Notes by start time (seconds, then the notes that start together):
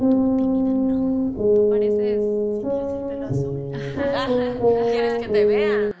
0.00 C4
1.37 G#3
2.63 C#4
3.30 C#3
3.96 C#4
4.26 B3
4.60 A#3
5.27 G#3